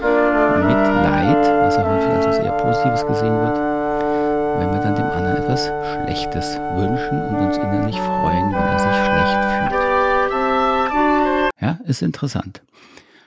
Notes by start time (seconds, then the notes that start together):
0.00 A#3 D4 F4 D5
0.32 A3
0.59 G3 A#4 E5
0.93 F5
1.09 G5
1.20 D3 A4 F5
1.83 A3 C#4 E5
2.42 D3 D4 F5
3.05 F#5
7.30 D4
7.90 F#3 A5
8.51 G3 B4 G5
9.69 B3 G4 D5
10.29 C4 E5 A5
10.89 D4 F#4 D5
11.24 C5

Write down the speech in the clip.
Mitleid, was ja häufig als was eher Positives gesehen wird, wenn wir dann dem anderen etwas Schlechtes wünschen und uns innerlich freuen, wenn er sich schlecht fühlt. Ja, ist interessant.